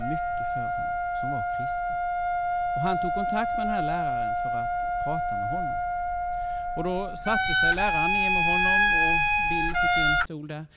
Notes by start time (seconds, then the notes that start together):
0.00 F5
7.25 F#5
7.77 G#5
9.74 F5